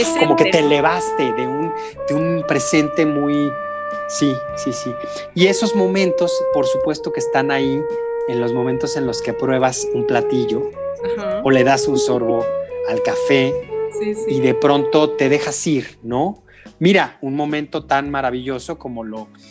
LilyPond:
\new Staff \with { instrumentName = "horn" } { \time 4/4 \tempo 4 = 123 e'4 a'2. | cis''4 d''2.~ | d''2. c''16 ais'8.~ | ais'16 c''2 ais'4.~ ais'16~ |
ais'1 | gis'2 cis''8 ais'8 dis''8 c''8 | gis'4 cis''4 b'2 | a'8 gis'8 a'2. | }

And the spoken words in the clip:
como que te elevaste de un, de un presente muy... Sí, sí, sí. Y esos momentos, por supuesto que están ahí en los momentos en los que pruebas un platillo o le das un sorbo al café y de pronto te dejas ir, ¿no? Mira, un momento tan maravilloso como lo,